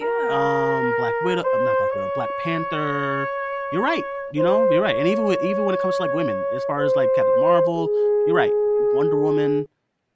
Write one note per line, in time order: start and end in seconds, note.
0.00 1.43 A#4
1.43 1.90 C5
1.90 4.32 C#5
4.36 4.82 C5
4.82 6.76 C#5
6.77 7.74 C5
7.75 9.66 G#4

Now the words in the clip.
Yeah. um, Black Widow, uh, not Black Widow, Black Panther. You're right. You know, you're right. And even with, even when it comes to like women, as far as like Captain Marvel, you're right. Wonder Woman.